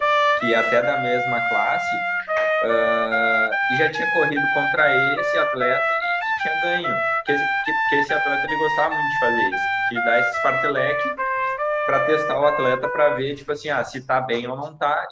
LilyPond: \new Staff \with { instrumentName = "trumpet" } { \time 4/4 \tempo 4 = 145 d''4 e''4 f''2~ | f''4. dis''4 d''4 f''8~ | f''8 g''4 gis''4 g''4 f''8~ | f''8 d''4 e''4 f''8 a''8 g''8~ |
g''8 e''4 g''4 a''4 g''8~ | g''8 ais''4 a''4. g''4 | f''4 e''4 d''4 c''4 | d''2 c''4 b'4 | }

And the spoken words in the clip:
que é até da mesma classe, uh, e já tinha corrido contra esse atleta e, e tinha ganho. Que, que, que, esse atleta ele gostava muito de fazer isso, de dar esse farteleque para testar o atleta para ver, tipo assim, ah, se tá bem ou não tá.